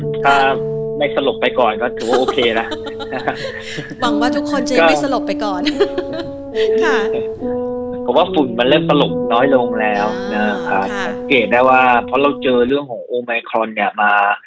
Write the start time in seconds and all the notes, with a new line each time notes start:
0.00 A3
4.01 D4
5.72 C#4
6.52 A3
7.41 B3
8.25 F#3
8.64 E3
9.07 B3